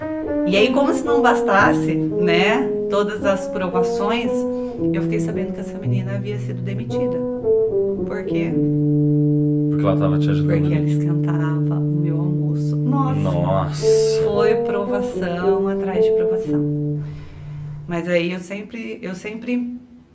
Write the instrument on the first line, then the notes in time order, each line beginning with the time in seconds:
tuba
0.00 D#4
0.27 D4
0.55 C4
1.05 A#3
1.60 D#3
2.10 G#3
3.21 C#4
3.72 A#3
4.23 B3
4.78 E3
5.33 F#3
5.83 B2
6.89 B3
7.43 A3
7.70 G3
7.97 F#3
8.27 E3
8.49 D3
13.80 A3
14.34 A#3
14.86 B3
15.13 F#3
15.42 G3
15.93 A3
16.45 D3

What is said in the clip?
E aí, como se não bastasse, né, todas as provações, eu fiquei sabendo que essa menina havia sido demitida. Por quê? Porque ela tava te ajudando Porque ela esquentava o meu almoço. Nossa, Nossa. foi provação atrás de provação. Mas aí eu sempre, eu sempre